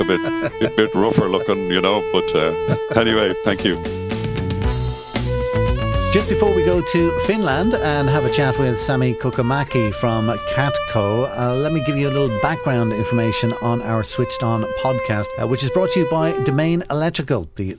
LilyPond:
\new Staff \with { instrumentName = "violin" } { \time 4/4 \tempo 4 = 115 e'4 a'2.~ | a'1~ | a'2 b'4 cis''4 | a'4 b'4 a'2~ |
a'2 ais'8 c''8 d''4~ | d''2 dis''4 d''8 c''8 | b'2. c''4~ | c''2 b'4 g'4 | }